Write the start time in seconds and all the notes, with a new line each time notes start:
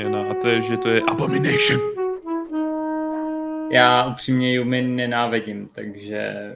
0.00 F#4
0.96 E4
1.24 F#4
1.47 G#4
1.92 F#4
2.22 E4
2.49 D#4